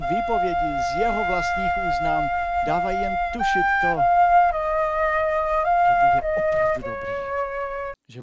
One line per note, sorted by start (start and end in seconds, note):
0.01 3.38 F5
3.38 3.94 G5
3.96 4.51 F5
4.51 5.64 D#5
5.64 6.21 F5
6.21 6.78 D#5
6.81 7.94 C#5